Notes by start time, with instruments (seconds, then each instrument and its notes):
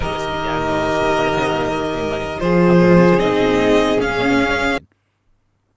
0.00 cello D#3, viola G4, violin A#4 D#5
2.39 cello F3, viola F4, violin G#4 C5
3.18 cello C4, viola D#4, violin D#5
3.98 viola C#4, cello C#4, violin F5